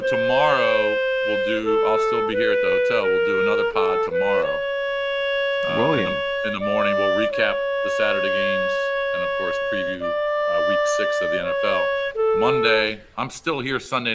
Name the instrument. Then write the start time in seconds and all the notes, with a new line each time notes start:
clarinet
0.00 C5
1.63 A4
2.32 B4
3.01 A#4
3.73 A4
4.10 B4
4.43 C#5
6.60 D5
7.31 C#5
9.99 D5
11.42 C#5
12.14 A4